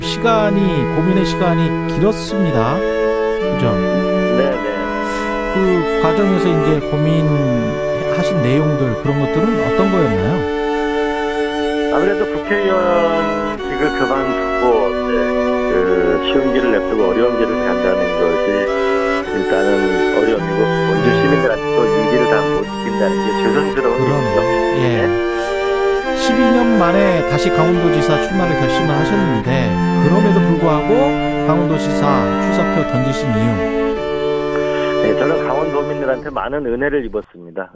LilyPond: <<
  \new Staff \with { instrumentName = "violin" } { \time 4/4 \tempo 4 = 53 b'2 cis''4 d''4 | e''2 d''2 | e''4 fis''2 e''4 | fis''8 e''8 d''4 cis''4 d''4~ |
d''8 e''8 fis''4 g''4 a''4 | ais''4 a''4 g''2 | f''8 g''4. a''4 f''4 | e''2 d''2 | }
  \new Staff \with { instrumentName = "violin" } { \time 4/4 gis'2 a'2 | b'4 a'8 g'8 fis'2 | a'2. b'4 | fis'1 |
b'4 a'4 b'8 cis''8 d''4 | ais'4 c''4 d''4 c''4~ | c''8 d''8 c''8 ais'8 a'2 | ais'4 a'2. | }
  \new Staff \with { instrumentName = "viola" } { \time 4/4 e'2. d'4~ | d'4 cis'4 d'2 | cis'4 d'2. | cis'4 b4 cis'4 b4 |
g'4 fis'4 g'4 a'4 | g'4. f'4 g'8 e'4 | f'4 e'4 c'4 d'4~ | d'4. cis'8 fis'2 | }
  \new Staff \with { instrumentName = "cello" } { \time 4/4 e2 a4 fis4 | gis4 a4 d2 | a4 d'2 gis4 | ais4 b4 ais4 b4~ |
b8 cis'8 d'4 e4 d4 | g4 a4 ais4 c'8 ais8 | a4 c4 f4 d4 | g4 a4 d2 | }
>>